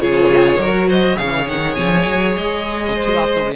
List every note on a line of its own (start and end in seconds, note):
0.00 0.57 C#3
0.00 0.59 F4
0.00 0.60 G#4
0.00 0.89 C#5
0.57 1.16 F#3
0.57 1.17 F#4
0.57 0.88 A#4
0.88 1.16 C5
0.88 1.18 D#5
1.16 1.47 C#3
1.16 3.52 G#4
1.16 2.93 C#5
1.16 1.47 F5
1.47 1.77 D#3
1.47 1.74 F#5
1.74 2.06 F3
1.74 2.33 G#5
2.06 2.36 F#3
2.36 3.52 G#3
2.36 3.52 D#5
2.94 3.52 C5